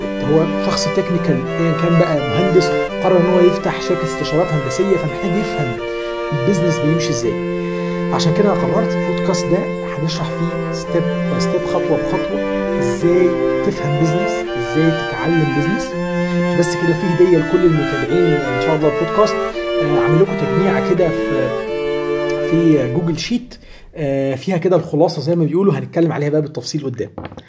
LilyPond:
<<
  \new Staff \with { instrumentName = "violin" } { \time 4/4 \tempo 4 = 83 d''2 e''4 f''4 | d''4 e''2 f''4 | d''2 c''2~ | c''2. d''4~ |
d''2 c''4 f''4 | g''2 a''2~ | a''8 g''8 f''4 e''4 d''4 | e''4 cis''4 d''2 | }
  \new Staff \with { instrumentName = "violin" } { \time 4/4 b'2 cis''4 d''8 c''8 | b'4 c''2. | ais'2 a'2~ | a'2 c''2~ |
c''4 b'4 g'4 c''4 | d''4 c''2. | e''4 a'8 b'8 cis''4 d''8 f'8 | ais'4 a'2. | }
  \new Staff \with { instrumentName = "viola" } { \time 4/4 d'4 g'2 a'4 | g'2. f'4~ | f'1~ | f'2 g'4 a'8 g'8 |
f'8 e'8 d'8 f'8 e'4 f'4~ | f'4 e'4 f'2 | e'4 f'8 g'8 a'8 g'8 f'4 | g'4 e'8. g'16 f'2 | }
  \new Staff \with { instrumentName = "cello" } { \time 4/4 g4. f8 e4 d4 | g4 c'4 ais4 a4 | ais4 ais,4 f2~ | f2 e4 f4 |
d4 g4 c4 a4 | ais4 c'4 f4 f'8 e'8 | d'8 cis'8 d'4 a4 ais4 | g4 a4 d2 | }
>>